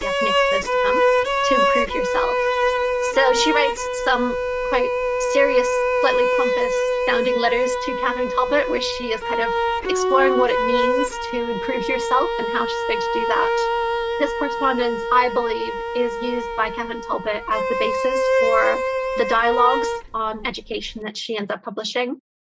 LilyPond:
\new Staff \with { instrumentName = "violin" } { \time 4/4 \tempo 4 = 96 cis''4 b'4 cis''4 b'4~ | b'4 ais'4 b'2~ | b'1~ | b'2~ b'8. ais'4 fis'16~ |
fis'8. b'4 ais'2~ ais'16~ | ais'1~ | ais'1 | c''2. ais'4 | }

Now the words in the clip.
you have to make the most of them to improve yourself. So she writes some quite serious, slightly pompous sounding letters to Catherine Talbot, where she is kind of exploring what it means to improve yourself and how she's going to do that. This correspondence, I believe, is used by Catherine Talbot as the basis for the dialogues on education that she ends up publishing.